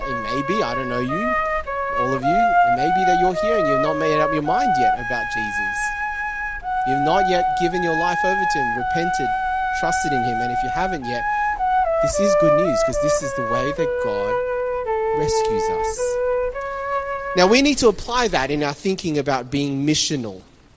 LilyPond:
\new Staff \with { instrumentName = "flute" } { \time 4/4 \tempo 4 = 109 cis''2 dis''4 cis''4 | f''4 fis''4 dis''4 cis''4 | fis''4 gis''2. | fis''2 gis''2 |
fis''1 | gis''4 fis''8 e''8 d''4 e''8 d''8 | cis''4 b'2 a'4~ | a'4 b'4 cis''2 | }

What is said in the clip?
It may be, I don't know you, all of you, it may be that you're here and you've not made up your mind yet about Jesus. You've not yet given your life over to Him, repented, trusted in Him, and if you haven't yet, this is good news because this is the way that God rescues us. Now, we need to apply that in our thinking about being missional,